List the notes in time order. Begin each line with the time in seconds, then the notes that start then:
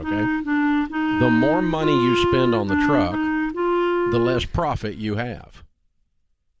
0.00 D#4
0.43 D4
0.89 D#4
1.79 F4
2.64 D4
3.07 D#4
3.53 F4